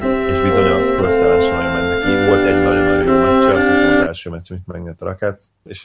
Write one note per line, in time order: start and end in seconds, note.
0.00 2.01 C4
0.00 0.49 C4
0.00 1.02 G4
0.00 1.01 E5
0.49 1.00 A#3
1.01 2.04 A3
1.01 2.04 A4
1.01 3.05 F5
2.01 3.05 B3
2.01 3.03 D4
2.01 4.07 G4
3.05 4.07 C4
3.05 3.54 C4
3.05 3.54 E5
3.54 4.05 D4
3.54 4.05 F5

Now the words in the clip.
és bizony a Spurs ellen sem nagyon ment neki. Volt egy nagyon-nagyon jó meccse, azt hiszem az első meccs, amit megnyert a Rakát, és